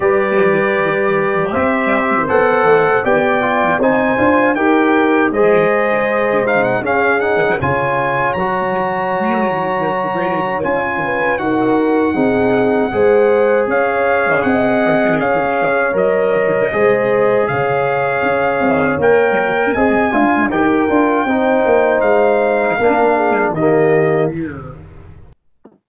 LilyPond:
<<
  \new Staff \with { instrumentName = "trumpet" } { \time 4/4 \tempo 4 = 79 d''2 e''4 fis''4 | g''4 gis''4 g''4 dis''4~ | dis''8 f''16 fis''16 f''8 fis''8 gis''4 ais''4~ | ais''2 gis''4 fis''4~ |
fis''2 f''4 fis''4 | f''4 dis''2 f''4~ | f''4 g''4 gis''4 g''4~ | g''4 f''2 dis''4 | }
  \new Staff \with { instrumentName = "horn" } { \time 4/4 b'2 c''2 | d''4 c''4 ais'4 c''4~ | c''4 gis'4 cis''2~ | cis''2~ cis''8 b'8 ais'4 |
gis'4 c''4 cis''4 dis''4 | cis''2 c''4 cis''4~ | cis''2 dis''8 f''8 ais'4 | c''2 ais'8 gis'8 g'4 | }
  \new Staff \with { instrumentName = "trombone" } { \time 4/4 g'2. a'4 | g'8 f'8 dis'8 f'8 g'4 gis'4~ | gis'8 dis'8 cis'8 dis'8 f'4 fis'4~ | fis'2 f'4 fis'4 |
dis'4 gis'2.~ | gis'4 ais'4 gis'2~ | gis'4 ais'4 gis'8 f'8 g'8 f'8 | dis'2 d'4 ais4 | }
  \new Staff \with { instrumentName = "tuba" } { \time 4/4 g2 c'4 b8 a8 | b4 c'8 d'8 dis'4 gis4~ | gis4 cis'4 cis4 fis4~ | fis2 cis'4 dis'4 |
c'4 gis4 cis'4 c'4 | cis'4 fis4 gis4 cis4 | cis'8 c'8 ais4 c'8 d'8 dis'8 d'8 | c'8 ais8 gis4 ais4 dis4 | }
>>